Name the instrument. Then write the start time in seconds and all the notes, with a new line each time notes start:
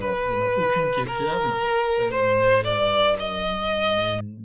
violin
0.00 B4
1.07 A#4
2.11 C5
2.64 D5
3.19 D#5